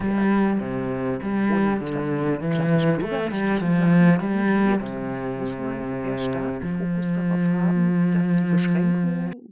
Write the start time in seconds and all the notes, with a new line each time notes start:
0.00 G3
0.60 C3
1.22 G3
1.80 D3
2.40 E3
3.01 A3
3.31 G3
3.60 F3
4.20 G3
4.80 C3
6.62 F3